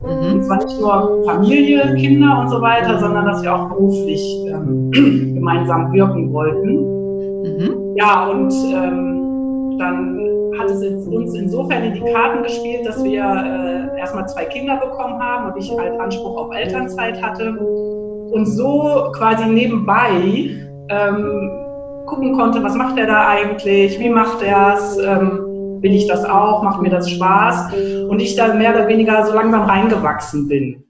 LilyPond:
\new Staff \with { instrumentName = "tuba" } { \time 4/4 \tempo 4 = 65 c'4 gis4 c4 f4 | g4 c2 g4~ | g4 c'2 gis8 g8 | f4 ais4 c'4 cis'4~ |
cis'4 ais4 fis4 gis4 | cis2. cis'4 | c'4 cis'4 ais8 gis8 g4 | gis8 fis8 f4 g4 gis4 | }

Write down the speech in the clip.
Mhm. Und zwar nicht nur Familie, Kinder und so weiter, sondern dass wir auch beruflich ähm, gemeinsam wirken wollten. Mhm. Ja, und ähm, dann hat es uns insofern in die Karten gespielt, dass wir äh, erstmal zwei Kinder bekommen haben und ich halt Anspruch auf Elternzeit hatte. Und so quasi nebenbei ähm, gucken konnte, was macht er da eigentlich, wie macht er es, ähm, will ich das auch, macht mir das Spaß und ich da mehr oder weniger so langsam reingewachsen bin.